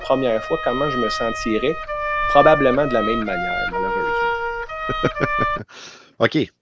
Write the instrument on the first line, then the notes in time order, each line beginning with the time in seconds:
oboe
0.00 D#5
1.87 D5
2.77 D#5
3.25 F5
3.72 A#4
4.68 D#5
5.14 D5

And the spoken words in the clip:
première fois, comment je me sentirais? Probablement de la même manière, malheureusement. OK.